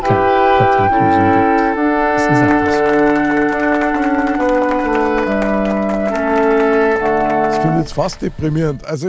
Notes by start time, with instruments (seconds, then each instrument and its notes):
0.00 bassoon E4, clarinet G4, oboe B4, flute G5
0.89 bassoon C#4, clarinet E4, oboe A4
1.74 bassoon D4, clarinet D4, flute F#5
2.64 bassoon D3
3.49 bassoon D4
3.92 bassoon C#4
4.37 bassoon B3, oboe B4
4.83 bassoon A3
5.24 bassoon G3, flute E5
6.09 bassoon A3, clarinet C#4, oboe A4
6.96 bassoon D3, clarinet A3, flute F#5